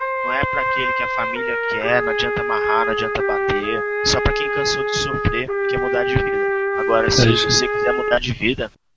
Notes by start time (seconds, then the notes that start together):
0.00 C5
1.35 A#4
1.83 G#4
3.18 G4
3.62 G#4
5.48 G4
7.26 G#4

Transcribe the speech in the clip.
Não é para aquele que a família quer, não adianta amarrar, não adianta bater. É só para quem cansou de sofrer e quer mudar de vida. Agora, se é você quiser mudar de vida,